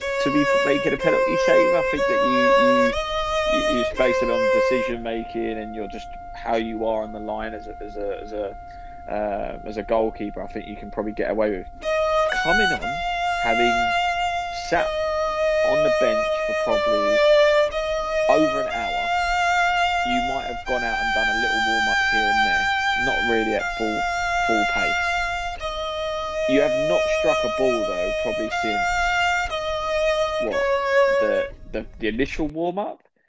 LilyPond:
\new Staff \with { instrumentName = "violin" } { \time 4/4 \tempo 4 = 61 cis''4 c''4 cis''4 dis''4 | c''4 f''2.~ | f''1 | dis''8 fis''8 f''2 dis''4~ |
dis''4 d''4 dis''4 f''4~ | f''4 g''2. | f''2 dis''2~ | dis''4 f''4 dis''4 cis''4 | }